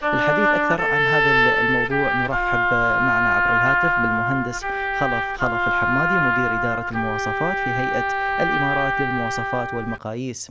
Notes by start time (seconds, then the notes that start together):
0.01 D4
0.77 A4
1.90 G4
2.31 F4
4.61 G4
5.38 F4
6.93 G4